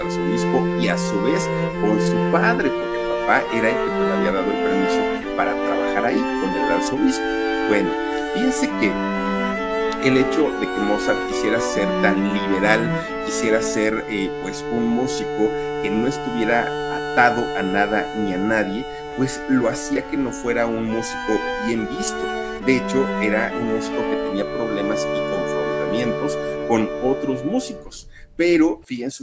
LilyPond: <<
  \new Staff \with { instrumentName = "violin" } { \time 4/4 \tempo 4 = 69 c''2. d''4 | e''4 f''4 d''4 a''4 | g''4 fis''4 e''2 | fis''4 d''4 e''2 |
fis''1~ | fis''1 | g''4 fis''4 e''4. d''8~ | d''1 | }
  \new Staff \with { instrumentName = "violin" } { \time 4/4 a'4 ais'4 a'4 ais'4~ | ais'4 a'4 g'2 | a'2 b'4 a'8 g'8 | fis'2 b'4 a'4~ |
a'1~ | a'1 | b'4 fis'4 b'4 a'4 | fis'1 | }
  \new Staff \with { instrumentName = "viola" } { \time 4/4 f'4 g'4 f'2 | g'4 c'4 d'4 c'8 d'8 | e'4. d'4 cis'16 b16 cis'4~ | cis'4 d'2 cis'4 |
d'1~ | d'1~ | d'2. cis'4 | a1 | }
  \new Staff \with { instrumentName = "cello" } { \time 4/4 f4. e8 f4 ais4 | a8 g8 a4 b4 c'4 | cis'4 d'4 g4 a4 | ais4 b8 fis8 g8 e8 a4 |
d1~ | d2 d'4 cis'4 | b4 a4 g4 a4 | d1 | }
>>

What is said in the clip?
arzobispo y a su vez con su padre, porque el papá era el que pues le había dado el permiso para trabajar ahí con el arzobispo. Bueno, fíjense que el hecho de que Mozart quisiera ser tan liberal, quisiera ser eh, pues un músico que no estuviera atado a nada ni a nadie, pues lo hacía que no fuera un músico bien visto. De hecho, era un músico que tenía problemas y confrontamientos con otros músicos. Pero fíjense